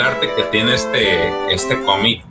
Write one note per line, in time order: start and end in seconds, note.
0.00 0.53 G#3
0.00 1.01 E4
0.00 0.52 B4
0.00 0.26 E5
0.26 0.52 D5
0.52 1.05 A3
0.52 1.04 A4
0.52 1.04 C5
1.01 1.55 B3
1.01 1.53 D4
1.01 2.07 G4
1.01 1.55 D5
1.55 2.07 C4
1.55 1.85 C4
1.55 1.81 E5
1.81 2.07 D4
1.81 2.07 F5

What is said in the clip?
arte que tiene este, este cómic